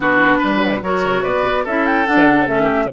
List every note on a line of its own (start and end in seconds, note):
0.00 0.40 B3
0.00 0.81 D4
0.00 0.38 F#4
0.00 0.83 B4
0.38 0.82 G3
0.38 0.79 B4
0.82 1.23 F#3
0.82 1.66 F#4
0.82 1.22 A#4
0.82 1.24 C#5
1.22 1.65 B3
1.22 1.63 B4
1.22 1.65 D5
1.64 2.07 C#4
1.64 2.06 E4
1.64 2.62 A4
1.64 1.86 E5
1.86 2.06 G5
2.06 2.47 D4
2.06 2.47 F#5
2.47 2.88 A3
2.47 2.88 C#4
2.47 2.88 E5
2.62 2.83 G4